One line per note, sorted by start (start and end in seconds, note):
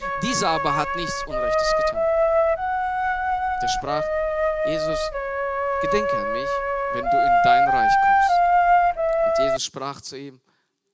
0.01 1.28 C#5
1.29 1.92 D#5
1.93 2.55 E5
2.55 3.83 F#5
3.84 5.12 D#5
5.12 7.03 C#5
7.03 7.66 F5
7.66 8.28 G5
8.28 8.92 F5
8.95 9.57 E5